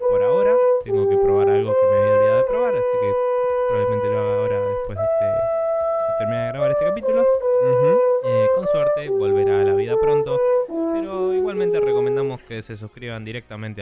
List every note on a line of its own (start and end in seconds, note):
0.00 0.82 B4
0.87 1.66 G4
1.66 2.47 C5
2.47 4.93 B4
4.95 6.58 E5
6.58 6.99 D5
7.02 7.40 C5
7.40 8.22 B4
8.22 8.62 C5
8.62 9.03 D5
9.06 9.87 G4
9.87 10.27 A4
10.27 10.68 B4
10.68 11.10 E4
11.12 11.52 F#4
11.52 12.34 G#4